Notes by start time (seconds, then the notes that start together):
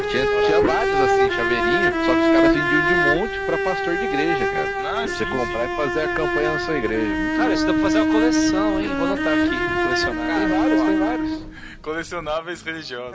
0.00 G#4
0.67 G4
1.28 F4
1.91 E4
2.53 F4
3.15 G4
5.06 F4
6.93 D#4
8.86 C#4
9.16 D#4
9.47 F4
10.10 D#4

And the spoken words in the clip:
Tinha, tinha vários assim, chaveirinho, só que os caras vendiam de um monte pra pastor de igreja, cara. Ah, Você sim, comprar sim. e fazer a campanha na sua igreja. Muito Cara, louco. isso dá pra fazer uma coleção, hein? Vou anotar aqui. Colecionar. Tem vários, ó. tem vários. Colecionáveis religiosos.